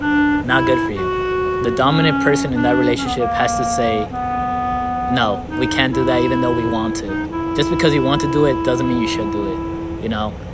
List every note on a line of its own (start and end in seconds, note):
0.00 0.43 D4
0.47 0.92 E4
0.93 1.82 F#4
1.82 2.50 C#4
2.52 2.95 D4
2.95 3.05 C#4
3.05 3.16 B3
3.18 4.08 A#3
4.09 5.45 B3
5.46 5.89 D#4
5.89 7.02 E4
7.04 7.26 D#4
7.29 10.01 E4